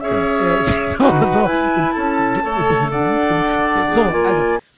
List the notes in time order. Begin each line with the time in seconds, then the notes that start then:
0.00 C#4 G#4 C#5 E5
0.98 D#4 F#4 B4 F#5
1.45 E4 G#5
1.90 C#4 A4 A5
2.41 A3 A4 C#5
2.91 D4 D5 F#5
3.87 G#4
4.10 A#3 F4 G#5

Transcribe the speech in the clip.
genau. äh, so, so um, brillant umschifft. Sehr gut, so, sehr gut. also